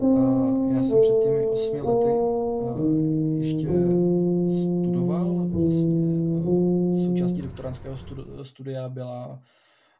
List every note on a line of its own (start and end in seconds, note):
0.00 0.89 C4
0.89 1.81 A3
1.84 2.75 A#3
2.75 3.67 D#3
3.68 5.53 F3
5.53 6.44 E3
6.44 7.36 F3